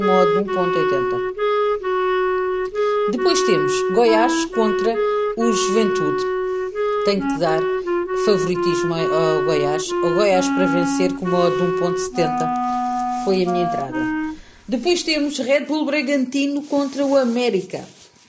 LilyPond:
\new Staff \with { instrumentName = "clarinet" } { \time 4/4 \tempo 4 = 134 gis'4 fis'2 gis'4 | fis'2 gis'4 fis'4~ | fis'4 e'4 fis'4 gis'4 | fis'2. gis'4 |
cis'8 fis'4 f'8 fis'4 f'4 | fis'2 f'4 cis'4~ | cis'4 fis'2 b4~ | b2 ais4 dis'4 | }